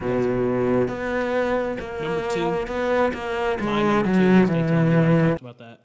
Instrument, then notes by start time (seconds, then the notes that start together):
cello
0.00 B2
0.88 B3
1.79 A#3
2.67 B3
3.13 A#3
3.59 G#3
4.04 F#3
4.47 E3